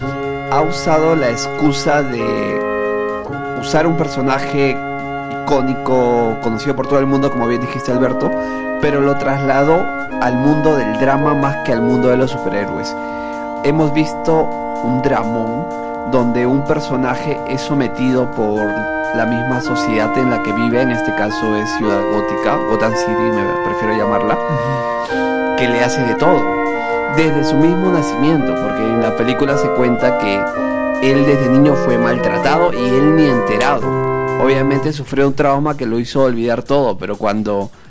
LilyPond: <<
  \new Staff \with { instrumentName = "trumpet" } { \time 4/4 \tempo 4 = 55 f''2 dis''4 f''4~ | f''2~ f''16 cis''4 dis''8.~ | dis''16 f''4 gis''4. fis''8 f''8.~ | f''1~ |
f''4 g''4 f''4 g''8 gis''8 | ais''4 a''4 ais''4 g''4 | f''4 g''2 f''4 | dis''4 d''8 dis''16 f''16 d''4 c''4 | }
  \new Staff \with { instrumentName = "horn" } { \time 4/4 gis'1~ | gis'1~ | gis'2~ gis'16 ais'4.~ ais'16~ | ais'1~ |
ais'1 | c''2 d''4 ais'4~ | ais'2 dis''4. d''8~ | d''8 c''4 b'16 a'16 b'4 g'4 | }
  \new Staff \with { instrumentName = "trombone" } { \time 4/4 cis'2 c'4 cis'4~ | cis'2~ cis'16 f'4 dis'8.~ | dis'16 cis'4 dis'2 d'8.~ | d'1~ |
d'4 dis'4 f'4 dis'8 f'8 | g'4 f'2 dis'4 | f'8 d'8 dis'8 f'8 g'4 c'8 d'8 | dis'8 g'8 gis'8 d'8 g'8 f'8 e'4 | }
  \new Staff \with { instrumentName = "tuba" } { \time 4/4 cis2 gis4 cis4~ | cis2~ cis16 cis'4 c'8.~ | c'16 cis'4 c'4 ais8 gis8 ais8.~ | ais1~ |
ais4 dis'4 d'4 dis'4 | e'4 f'4 ais4 c'4 | d'8 ais8 dis'8 d'8 c'8 ais8 a8 b8 | c'4 f4 g4 c4 | }
>>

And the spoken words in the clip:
Ha usado la excusa de usar un personaje icónico, conocido por todo el mundo, como bien dijiste Alberto, pero lo trasladó al mundo del drama más que al mundo de los superhéroes. Hemos visto un dramón donde un personaje es sometido por la misma sociedad en la que vive, en este caso es Ciudad Gótica, Gotham City, me prefiero llamarla, que le hace de todo, desde su mismo nacimiento, porque en la película se cuenta que él desde niño fue maltratado y él ni enterado. Obviamente sufrió un trauma que lo hizo olvidar todo, pero cuando